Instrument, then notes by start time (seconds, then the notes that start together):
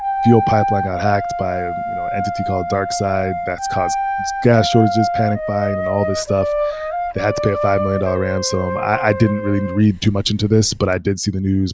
flute
0.00 G5
0.90 F5
3.56 G5
4.48 F5
5.34 D#5
6.26 D5
6.70 D#5
6.90 F5
7.14 D5
8.04 C5